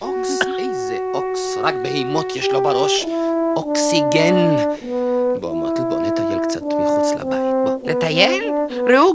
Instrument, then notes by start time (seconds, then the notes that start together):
horn
0.02 F#4
2.40 G4
3.02 E4
3.59 D4
4.81 B3
5.42 E4
6.60 D4
7.19 C4
7.82 B3
8.09 C4
8.39 D4
8.69 B3